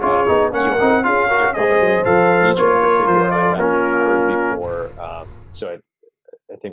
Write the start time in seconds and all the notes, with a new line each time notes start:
0.00 C#4 F4 G#4 C#5
0.27 B3 D#4
0.51 A#3 C#4 A#4 F#5
0.80 C4 D#4
1.03 C#4 F4 G#4 F5
1.28 F#4 A#4
1.53 G#3 G#4 C5 D#5
1.80 F#3
2.04 F3 A4 F5
2.56 A#3 F4 C#5
2.82 A#4
3.06 F3 C5
3.31 A4 D5
3.56 A#3 C#4 F4 A#4